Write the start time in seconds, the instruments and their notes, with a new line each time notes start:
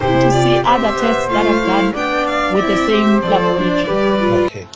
0.00 double bass C3, viola E4, flute G4, violin C5
0.31 viola F4, violin D5
0.63 double bass C4, viola G4, flute C5, violin E5
0.96 double bass B3
1.28 double bass A3, viola F4, violin F5
1.62 viola E4
1.92 double bass B3, viola D4, flute D5, violin G5
2.26 violin F5
2.54 double bass C4, viola E4, violin E5
2.90 viola G4, flute C5
3.22 double bass F3, viola A4, violin D5
3.56 viola D4
3.85 double bass G3, viola G4, flute B4
4.20 viola F4